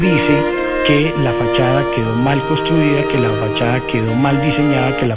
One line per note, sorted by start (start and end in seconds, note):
0.00 2.03 A#3
0.00 0.53 D4
0.00 1.00 F4
0.00 0.50 A#4
0.50 1.01 D#4
0.50 1.01 C5
1.01 2.03 F4
1.01 4.57 A#4
1.01 2.01 D5
2.01 4.06 D#3
2.01 4.06 G4
2.01 4.05 D#5
4.06 5.07 A#3
4.06 5.07 D4
4.06 5.07 F5
4.57 5.07 G#4